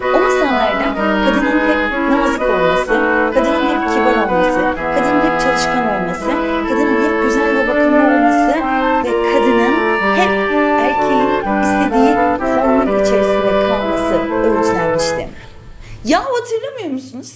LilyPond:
<<
  \new Staff \with { instrumentName = "flute" } { \time 4/4 \tempo 4 = 126 dis''4 e''4 dis''8 cis''8 b'4 | cis''4 dis''4 b'4 e''8 fis''8~ | fis''2 e''2~ | e''2 cis''2 |
d''4 f''4 g''8 a''8 ais''4~ | ais''2 a''2 | g''4 f''4 e''4 d''4~ | d''4 e''4 c''4 b'4 | }
  \new Staff \with { instrumentName = "oboe" } { \time 4/4 b'2 ais'4 gis'4~ | gis'8 ais'8 b'4 fis'4 b'4 | cis''4 b'8 fis'8 gis'2~ | gis'4 b'4 a'2~ |
a'2 c''4 d''4~ | d''2.~ d''8 c''8 | b'4 a'4 g'8 a'8 b'4~ | b'2~ b'8 a'4 gis'8 | }
  \new Staff \with { instrumentName = "clarinet" } { \time 4/4 fis'4 b8 cis'8 dis'2 | e'4 fis'4 dis'4 e'4~ | e'4 dis'4 b2~ | b4 e'2. |
d'2 dis'4 f'4~ | f'4 g'2 fis'4 | d'4 c'8 d'8 e'8 fis'8 g'4~ | g'4 e'2. | }
  \new Staff \with { instrumentName = "bassoon" } { \time 4/4 b4 gis4 g4 gis4 | cis'4 b4 a4 gis4 | a4 b4 e2~ | e4 gis4 a2 |
d'2 c'4 ais4~ | ais8 a8 g4 d'4 d4 | g4 a8 b8 c'4 g4~ | g4 gis4 a4 e4 | }
>>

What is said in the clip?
O masallarda kadının hep nazik olması, kadının hep kibar olması, kadının hep çalışkan olması, kadının hep güzel ve bakımlı olması ve kadının hep erkeğin istediği formül içerisinde kalması öğütlenmişti. Ya hatırlamıyor musunuz?